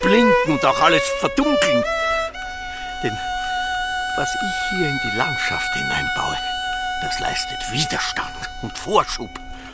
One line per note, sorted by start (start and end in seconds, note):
0.01 0.46 B4
0.46 1.38 C#5
1.40 1.84 D5
1.84 2.30 E5
2.33 9.69 F#5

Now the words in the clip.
blinken und auch alles verdunkeln. Denn was ich hier in die Landschaft hineinbaue, das leistet Widerstand und Vorschub.